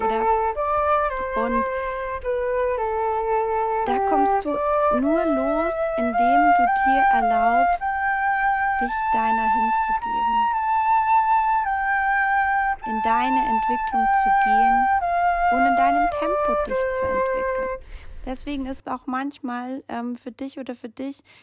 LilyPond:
\new Staff \with { instrumentName = "flute" } { \time 4/4 \tempo 4 = 108 a'4 d''4 c''2 | b'4 a'2 g'4 | d''4 e''2 f''4 | g''4 f''4 g''2 |
a''2 ais''4 a''4~ | a''4 g''2 a''4~ | a''4 g''2 f''4~ | f''4 d''4 c''2 | }